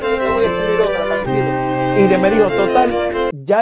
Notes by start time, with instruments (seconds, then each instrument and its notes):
0.00 tuba A3, cello C4, flute C5, violin F5
0.19 tuba G3, violin E5
0.42 tuba F3, cello A4, violin D5
0.80 tuba G3, cello G4, flute B4
1.04 cello F4
1.24 tuba C3, cello D#4, flute G4, violin C5
2.08 tuba C4
2.28 tuba A#3, cello D4
2.47 tuba A3, cello C4, flute F4, violin F5
2.68 violin D#5
2.90 cello A#3, tuba A#3, violin D5
3.12 tuba A3, cello C4, violin C5